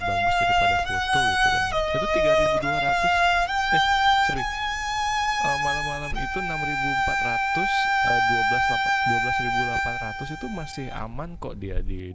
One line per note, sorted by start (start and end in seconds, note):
0.00 0.85 F5
0.85 1.71 F#5
1.71 2.59 D#5
2.62 3.47 F5
3.47 4.35 G5
4.36 6.13 G#5
6.15 11.00 G5